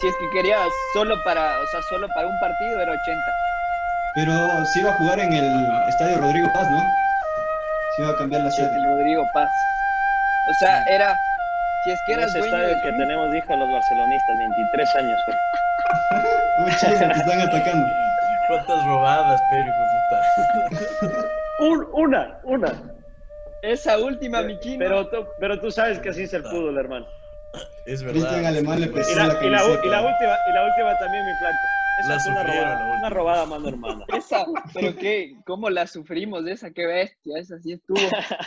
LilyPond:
\new Staff \with { instrumentName = "flute" } { \time 4/4 \tempo 4 = 58 c''4 dis''4 f''2 | g''4 f''4 g''4 dis''4 | f''4 g''2 f''4~ | f''4 g''4 f''2~ |
f''2 g''4 f''4 | dis''4 d''2.~ | d''1 | dis''4 f''4 g''2 | }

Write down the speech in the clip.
Si es que querías solo para, o sea, solo para un partido era 80. Pero se iba a jugar en el Ajá. Estadio Rodrigo Paz, ¿no? Se iba a cambiar la El sede. Rodrigo Paz. O sea, Sí. era, si es que En eras ese dueño estadio que tenemos hija los barcelonistas, 23 años. chino, te están atacando. ¿Cuántas robadas, pero hijo de puta? Un- una, una. esa última, mi chino. Pero tú, pero tú sabes que así es el fútbol, hermano. Es verdad. Cristian Alemán le es pesó Y la, la y la y última, y la última también, mi flaco. Esa La fue una robada, una robada mano hermana. Esa, pero qué, cómo la sufrimos, esa, qué bestia, esa sí estuvo.